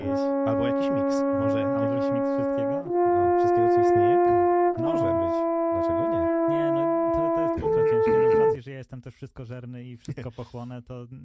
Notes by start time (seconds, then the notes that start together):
0.00 C#4
2.84 F4
4.74 E4
7.61 A4